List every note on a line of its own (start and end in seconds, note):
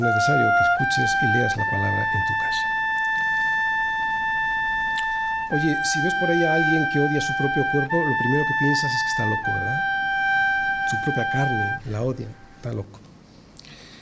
0.00 0.76 F5
0.76 1.55 G5
1.57 5.50 A5
5.50 7.87 G5
7.88 9.42 A5
9.42 11.79 G5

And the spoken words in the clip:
necesario que escuches y leas la palabra en tu casa. Oye, si ves por ahí a alguien que odia su propio cuerpo, lo primero que piensas es que está loco, ¿verdad? Su propia carne la odia, está loco.